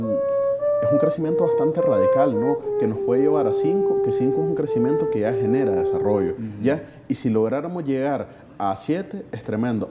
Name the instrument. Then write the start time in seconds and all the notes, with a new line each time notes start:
horn
0.00 C#5
0.58 D5
1.19 A#4
1.75 C5
2.31 A#4
2.62 G#4
2.93 G4
4.65 A4
5.22 G4